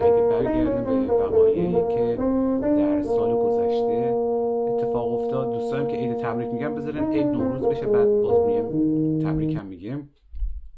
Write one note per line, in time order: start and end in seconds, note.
0.00 0.43 A#3
0.44 0.64 D#4
0.64 0.85 C#4
0.85 1.07 C4
1.08 1.29 A#3
1.31 1.53 A3
1.56 1.72 F3
1.72 2.16 A#3
2.17 2.61 C4
2.61 3.04 D4
3.04 6.95 A#3
6.97 7.16 D#4
7.16 7.38 D4
7.38 7.60 C4
7.62 7.84 A#3
7.84 8.27 G#3
8.28 8.69 A#3
8.69 9.56 D#3